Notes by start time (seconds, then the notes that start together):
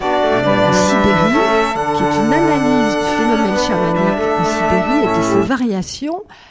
0.00 B3 D4 F#4 D5
0.22 A3
0.44 G3 B4
0.65 F#3
0.85 G3 E5
1.10 E3
1.31 A3 C#4 A4
1.75 D3 D4 F#5
3.10 D4
3.29 C#4
3.48 B3 B4
3.72 A3
3.95 G3 E5
4.16 A3 A4
5.02 A2 C#4
5.24 G4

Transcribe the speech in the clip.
en Sibérie, qui est une analyse du phénomène chamanique en Sibérie et de ses variations.